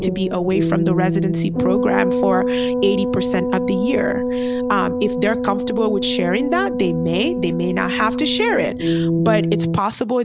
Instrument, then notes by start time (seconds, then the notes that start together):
tuba
0.00 F#3
0.51 E3
1.55 B3
8.79 E3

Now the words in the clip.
to be away from the residency program for 80% of the year. Um, if they're comfortable with sharing that, they may, they may not have to share it. But it's possible